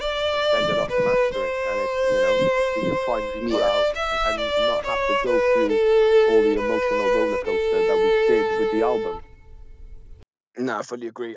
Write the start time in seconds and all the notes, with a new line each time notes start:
0.00 D5
0.89 B4
1.31 C5
3.49 D5
3.95 E5
4.37 D5
4.84 C#5
5.26 B4
5.69 A4
6.56 B4
7.44 A4